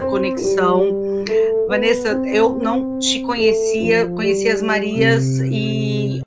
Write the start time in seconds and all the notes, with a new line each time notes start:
0.00 C4
0.42 G3
1.27 A3
1.68 B3
2.09 C4
3.38 A3
3.81 F3
4.22 G3
4.95 C3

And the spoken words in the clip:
conexão. Vanessa, eu não te conhecia, conheci as Marias e